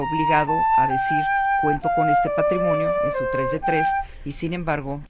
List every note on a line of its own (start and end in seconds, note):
0.00 0.45 A#5
0.46 0.89 A5
0.89 1.78 G5
1.82 2.26 F5
2.26 3.13 D5
3.13 3.58 C5
3.61 4.06 G5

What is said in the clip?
obligado a decir cuento con este patrimonio en su 3 de 3 y sin embargo